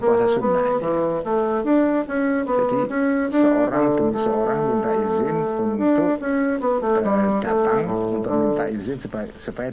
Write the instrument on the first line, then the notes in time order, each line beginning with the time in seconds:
bassoon
0.00 A#3
0.40 B3
0.80 E3
1.24 A3
1.63 D4
2.07 C#4
2.45 B3
2.89 C#4
3.30 D4
3.71 D3
4.12 A3
5.77 D4
6.20 C#4
6.60 B3
6.81 A3
7.03 G3
7.44 A3
7.84 A2
8.27 D3